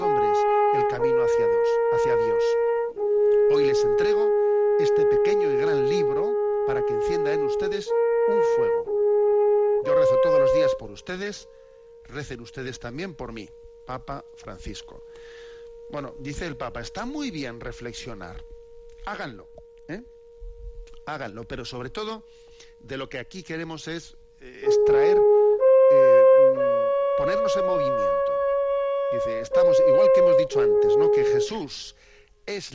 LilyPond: \new Staff \with { instrumentName = "horn" } { \time 4/4 \tempo 4 = 61 gis'4 ais'2 gis'4~ | gis'1 | ais'4 gis'4 c''4 ais'4~ | ais'1~ |
ais'1~ | ais'1~ | ais'4 gis'4 c''4 cis''4~ | cis''2 c''4 gis'4 | }